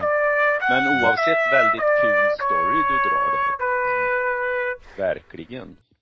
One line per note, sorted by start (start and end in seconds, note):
0.00 0.60 D5
0.60 1.17 F#5
1.17 1.77 E5
1.77 2.37 D5
2.39 3.59 C#5
3.59 4.79 B4